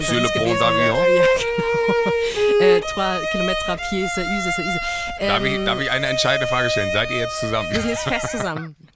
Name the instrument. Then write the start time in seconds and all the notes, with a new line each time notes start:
violin
0.00 D#5
0.47 C#5
0.92 C5
1.38 A#4
2.34 G#4
2.82 D#5
3.78 F5
5.21 D#5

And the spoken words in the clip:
in Sur Paris le pont gewesen? d'Avignon? Ja, genau. Äh, trois Kilometer à pied, ça use, ça use. darf, Ähm, ich, darf ich eine entscheidende Frage stellen? Seid ihr jetzt zusammen? Wir sind jetzt fest zusammen.